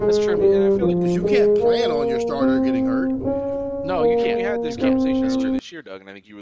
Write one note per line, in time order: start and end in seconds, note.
0.00 0.38 G#3
0.40 0.80 G3
0.81 1.21 F3
1.22 1.59 G#3
1.59 2.39 A#3
2.39 3.19 C4
3.24 3.97 C#4
3.97 4.77 A#3
4.80 5.59 C4